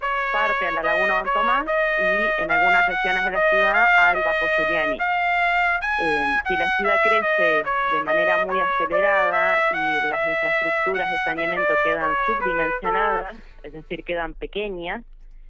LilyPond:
\new Staff \with { instrumentName = "trumpet" } { \time 4/4 \tempo 4 = 145 cis''2 dis''4 cis''4 | dis''2 f''4 fis''4 | dis''4 f''4 dis''2 | f''2 gis''4. fis''8~ |
fis''8 e''4 dis''4 cis''4 dis''8~ | dis''8 cis''4 d''4 e''4 fis''8~ | fis''8 e''2 fis''4 e''8 | d''4 cis''4 b'4 a'4 | }